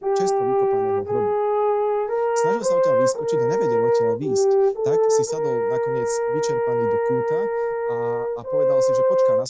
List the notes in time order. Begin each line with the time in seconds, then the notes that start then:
0.01 G4
1.05 G#4
2.09 A#4
2.61 C5
3.15 A#4
4.21 G4
4.75 A4
5.27 A#4
8.44 C5